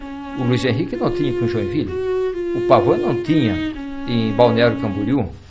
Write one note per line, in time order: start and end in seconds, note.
0.00 0.92 C#4
0.92 1.86 F4
1.87 2.33 F#4
2.33 3.25 F4
3.25 3.72 D#4
3.74 5.15 C#4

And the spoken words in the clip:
o Luiz Henrique não tinha com Joinville, o Pavan não tinha em Balneário Camboriú,